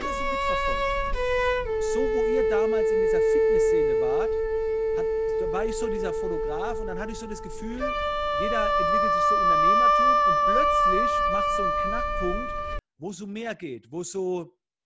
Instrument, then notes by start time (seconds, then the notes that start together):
viola
0.01 C#5
1.13 B4
1.65 A4
7.79 D5